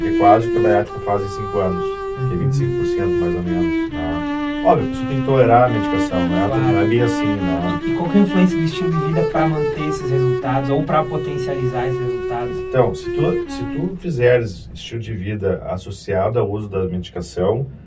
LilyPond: \new Staff \with { instrumentName = "viola" } { \time 4/4 \tempo 4 = 138 e'4 f'4 g'2~ | g'2 f'2 | e'4 d'2 c'4~ | c'4 d'4 c'8 d'8 e'4 |
d'4 cis'8 d'8 e'8 cis'8 d'8 e'8 | fis'8 g'8 a'8 e'8 a'8 g'8 fis'4 | cis'4 fis'2.~ | fis'2 f'4 cis'4 | }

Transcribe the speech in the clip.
que é quase o que a bariátrica faz em 5 anos, uhum. que é 25% uhum. mais ou menos. Né? Óbvio, a pessoa tem que tolerar a medicação, né? Claro. Não é bem assim, né? E, e qual é a influência do estilo de vida para manter esses resultados ou para potencializar esses resultados? Então, se tu, se tu fizeres estilo de vida associado ao uso da medicação,